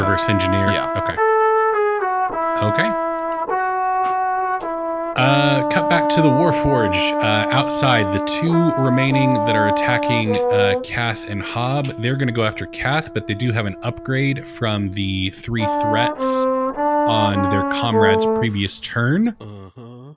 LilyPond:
\new Staff \with { instrumentName = "trombone" } { \time 4/4 \tempo 4 = 104 e'2 a'4 gis'8 fis'8 | e'2 fis'2 | e'4 d'2.~ | d'2~ d'8. e'4 d'16~ |
d'4.~ d'16 b4 e'4~ e'16~ | e'1~ | e'2. d'4 | c'4 d'4 cis'4 a4 | }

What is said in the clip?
Reverse engineer. Yeah. okay. Okay uh cut back to the warforge uh outside. The two remaining that are attacking uh kath and hob they're going to go after kath but they do have an upgrade from the three threats on their comrade's previous turn. Uh-huh.